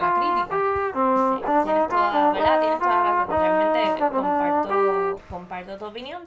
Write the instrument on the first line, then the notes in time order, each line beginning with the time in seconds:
trombone
0.00 F4
0.50 G4
0.93 C4
1.46 D4
1.66 D#4
1.90 F4
2.12 D4
2.38 D#4
2.80 F4
3.30 D#4
3.99 D4
4.11 C4
4.22 D4
4.70 G4